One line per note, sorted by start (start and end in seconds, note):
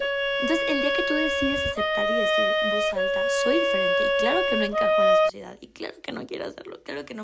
0.00 1.75 C#5
1.75 2.93 D#5
2.95 4.71 C#5
4.72 5.29 D#5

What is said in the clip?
Entonces, el día que tú decides aceptar y decir voz alta, soy diferente y claro que no encajo en la sociedad y claro que no quiero hacerlo, claro que no